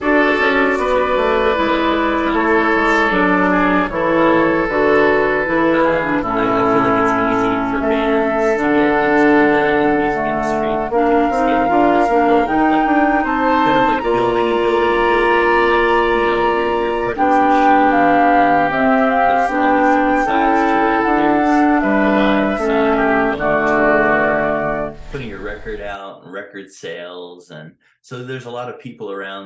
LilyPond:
<<
  \new Staff \with { instrumentName = "flute" } { \time 4/4 \tempo 4 = 77 d''2. cis''4 | d''4 cis''4 b'2 | a'2 e''4 fis''4~ | fis''2 f''2 |
g''4 a''4 ais''2~ | ais''2 g''4 f''4 | e''8 f''8 g''2 fis''4 | e''2 d''2 | }
  \new Staff \with { instrumentName = "oboe" } { \time 4/4 a'4 b'2 a'4~ | a'8 gis'8 a'2~ a'8 gis'8 | e'2 a'2~ | a'2 ais'2~ |
ais'4 c''4 d''2~ | d''2 g'2~ | g'2 a'2 | b'4 a'8 g'8 fis'2 | }
  \new Staff \with { instrumentName = "clarinet" } { \time 4/4 fis'2 e'2 | d'4 e'4 fis'4 e'8. d'16 | cis'2. d'4~ | d'4 a4 d'8 dis'8 f'8 d'8 |
dis'2 f'2~ | f'2 d'2 | c'4 d'4 e'4. d'8~ | d'4 cis'4 a2 | }
  \new Staff \with { instrumentName = "bassoon" } { \time 4/4 d'8 cis'8 b8 a8 gis4 a8 gis8 | fis4 e4 d4 e4 | a,2 a4 d4~ | d2 ais8 c'8 d'8 ais8 |
dis'8 d'8 c'4 ais2~ | ais2 b2 | c'4 b4 cis'4 d'4 | g4 a4 d2 | }
>>